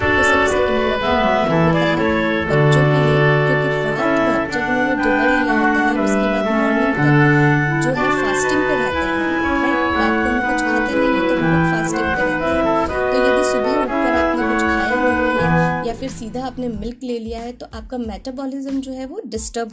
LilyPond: <<
  \new Staff \with { instrumentName = "clarinet" } { \time 4/4 \tempo 4 = 121 d''2 e''4. d''8 | cis''4 d''2. | e''4 fis''4 g''4 fis''4 | e''2 fis''2 |
a''2 gis''2 | fis''2 b'4 g''4 | fis''4 e''4 dis''2 | e''4 fis''2 gis''4 | }
  \new Staff \with { instrumentName = "oboe" } { \time 4/4 a'4 b'2 a'8 gis'8 | a'1~ | a'2 b'4 fis'4 | b'4 a'2. |
d''8 c''8 b'2 cis''4~ | cis''4 b'2. | c''8 b'4 a'8 b'4. a'8 | gis'4 cis''4 b'2 | }
  \new Staff \with { instrumentName = "clarinet" } { \time 4/4 fis'2 b4 e'4~ | e'4 fis'2. | e'4 d'2.~ | d'4 cis'4 d'4. e'8 |
fis'2 e'2~ | e'4 dis'4 e'2~ | e'8 dis'8 e'4 fis'2 | e'2 dis'4 b4 | }
  \new Staff \with { instrumentName = "double bass" } { \time 4/4 d'8 cis'8 b8 a8 gis8 fis8 e4 | a4 d2. | cis'4 d'4 b4 a4 | g4 a4 d2 |
d'4 dis'4 e'8 dis'8 cis'8 b8 | a4 b8 a8 gis8 fis8 e4 | a8 b8 c'4 b2 | cis'8 b8 a4 b4 e4 | }
>>